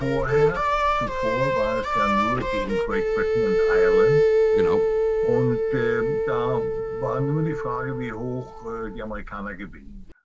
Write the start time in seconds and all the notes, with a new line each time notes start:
0.00 A#4
0.28 A4
0.55 D5
1.07 C5
1.83 D5
2.41 C5
2.69 A#4
2.90 A4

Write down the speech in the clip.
Vorher, zuvor war es ja nur gegen Great Britain und Ireland. Genau. Und äh, da war nur die Frage, wie hoch äh, die Amerikaner gewinnen.